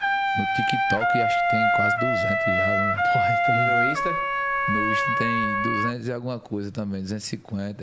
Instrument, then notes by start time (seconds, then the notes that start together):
trumpet
0.00 G5
1.00 F5
1.98 E5
2.96 F5
3.95 C#5